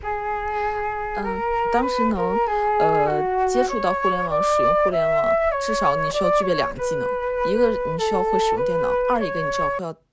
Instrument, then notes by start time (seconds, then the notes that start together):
flute
0.03 G#4
1.24 A#4
1.81 B4
2.17 A#4
2.47 G#4
3.06 F#4
3.68 C#5
4.30 D5
4.91 E5
5.51 C#5
6.13 D5
6.42 C#5
6.77 B4
7.98 A4
8.57 B4
9.19 C#5